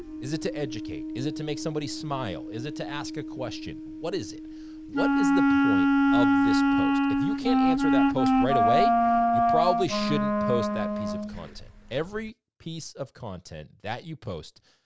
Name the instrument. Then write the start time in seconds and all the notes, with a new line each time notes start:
clarinet
0.00 D#4
4.93 C#4
7.41 C4
7.76 C#4
8.13 C4
8.46 A#3
9.87 G#3